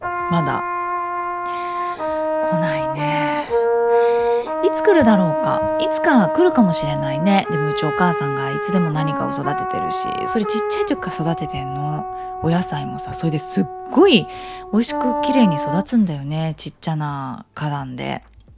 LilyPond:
\new Staff \with { instrumentName = "trombone" } { \time 4/4 \tempo 4 = 121 f'1 | dis'2 d'4 ais4~ | ais4 dis'2.~ | dis'2. gis'4~ |
gis'2 cis'4 fis'4~ | fis'4 gis'4 fis'2~ | fis'1~ | fis'2 d'2 | }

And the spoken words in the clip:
まだ？来ないね。いつ来るだろうか？いつか来るかもしれないね。でもうちお母さんがいつでも何かを育ててるしそれちっちゃい時から育ててんの？お野菜もさそれですっごい美味しく綺麗に育つんだよね。ちっちゃな花壇で。